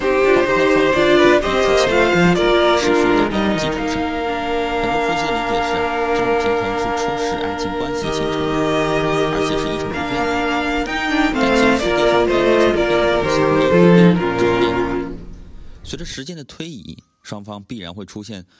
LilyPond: <<
  \new Staff \with { instrumentName = "violin" } { \time 4/4 \tempo 4 = 127 c''2 d''4 dis''4 | f''4 d''4 ais'4 dis''4 | f''1~ | f''1~ |
f''4 dis''2.~ | dis''4 f''2 g''4 | f''4 d''4 dis''4 d''4 | c''2 ais'2 | }
  \new Staff \with { instrumentName = "violin" } { \time 4/4 g'4 c''4. b'8 c''4~ | c''4 ais'4 f'4 ais'4~ | ais'1~ | ais'1~ |
ais'1~ | ais'1 | c''4 ais'4 c''4 ais'4~ | ais'4 a'4 f'2 | }
  \new Staff \with { instrumentName = "viola" } { \time 4/4 dis'8 f'8 g'4 f'4 g'4 | f'2 d'4 dis'4~ | dis'4 d'2.~ | d'1~ |
d'4 g'2.~ | g'4 d'2 dis'8 d'8 | c'4 f'2. | g'4 f'8 dis'8 cis'2 | }
  \new Staff \with { instrumentName = "cello" } { \time 4/4 c'8 d'8 dis'4 d'4 c'8 ais8 | a8 f8 ais4. gis8 g8 dis8 | ais1~ | ais1~ |
ais4 dis2.~ | dis4 ais2 dis'4 | a4 ais4 a4 ais4 | dis4 f4 ais,2 | }
>>